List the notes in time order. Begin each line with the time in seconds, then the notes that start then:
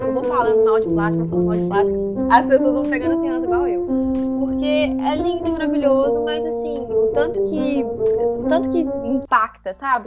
0.00 C4
0.21 B3
0.43 A3
0.84 E3
1.32 F3
1.72 G3
2.15 C4
2.57 D4
3.03 E4
3.45 F4
3.87 C4
5.18 F4
5.42 E4
5.60 D4
5.81 C4
6.03 A#3
6.89 A3
7.13 A#3
7.33 G3
7.56 C4
7.75 A#3
7.98 A3
8.17 A#3
8.43 C4
8.84 C#4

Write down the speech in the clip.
Porque eu vou falando mal de plástico, vou falando mal de plástico, as pessoas vão pegando esse ranço igual eu. Porque é lindo, é maravilhoso, mas assim, o tanto que. O tanto que impacta, sabe?